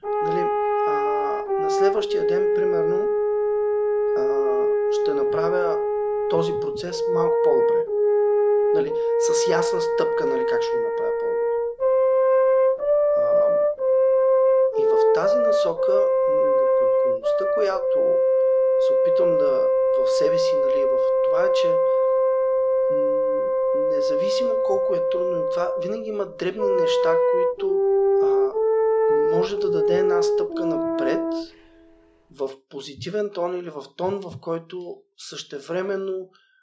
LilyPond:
\new Staff \with { instrumentName = "horn" } { \time 4/4 \tempo 4 = 61 gis'4. g'8 gis'2~ | gis'2. ais'4 | gis'4 ais'2. | c''4 d''4 c''4 a'8 d''8 |
c''4. d''8 c''2~ | c''1~ | c''2. b'4 | g'4 a'4 gis'4 e'4 | }